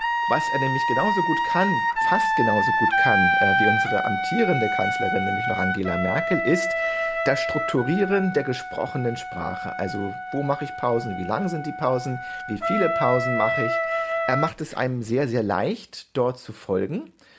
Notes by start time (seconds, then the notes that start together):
0.00 A#5
1.95 A5
2.91 G5
3.85 F#5
5.84 E5
7.76 F#5
12.61 E5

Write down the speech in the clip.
Was er nämlich genauso gut kann, fast genauso gut kann äh, wie unsere amtierende Kanzlerin, nämlich noch Angela Merkel, ist das Strukturieren der gesprochenen Sprache. Also wo mache ich Pausen, wie lang sind die Pausen, wie viele Pausen mache ich. Er macht es einem sehr, sehr leicht, dort zu folgen.